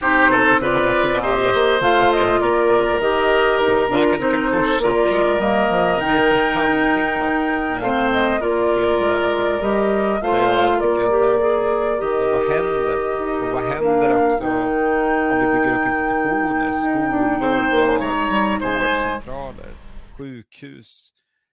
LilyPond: <<
  \new Staff \with { instrumentName = "flute" } { \time 4/4 \tempo 4 = 100 c''4 d''4 dis''4 f''8 dis''8 | d''4 dis''4 ais'4 c''4 | d''4 dis''4 g''2~ | g''4 f''8 dis''8 d''2 |
dis''4 f''4 d''2 | dis''2. f''4 | g''1~ | g''2 ais''4 gis''4 | }
  \new Staff \with { instrumentName = "oboe" } { \time 4/4 g'8 a'8 b'4 c''2 | ais'2.~ ais'8 a'8 | ais'1~ | ais'4 c''4 ais'2~ |
ais'4 c''4 ais'2~ | ais'1~ | ais'1~ | ais'4 c''4 cis''4 c''4 | }
  \new Staff \with { instrumentName = "clarinet" } { \time 4/4 dis'4 f'4 g'4 f'4~ | f'4 g'4. f'8 dis'4 | f'4 ais4 dis'2~ | dis'4 c'4 f'2 |
g'4 f'4. g'8 gis'4 | g'2. d'4 | dis'1~ | dis'1 | }
  \new Staff \with { instrumentName = "bassoon" } { \time 4/4 c'2~ c'8 ais8 a4 | ais4 dis4 dis'8 d'8 c'4 | ais8 gis8 g8 f8 dis4 dis'4~ | dis'4 a4 ais4 gis4 |
g4 a4 ais2 | dis2 dis'4 ais4 | dis1 | dis'8 d'8 c'8 ais8 gis8 g8 gis4 | }
>>